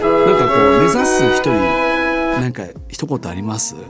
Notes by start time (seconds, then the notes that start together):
0.00 E3 E4 G#4 E5
0.25 F#4
0.47 C#4 G#4 C#5
0.94 D#4 F#4 B4 F#5
1.43 E4 G#5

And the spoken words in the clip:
なんかこう目指す人になんか一言あります？